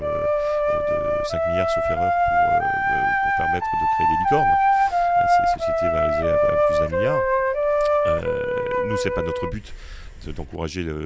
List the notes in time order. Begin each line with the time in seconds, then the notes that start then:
0.00 D5
1.29 E5
1.95 F5
2.59 G5
3.59 A5
4.23 G5
4.90 F5
5.59 E5
6.22 D5
6.91 C5
7.54 D5
8.23 B4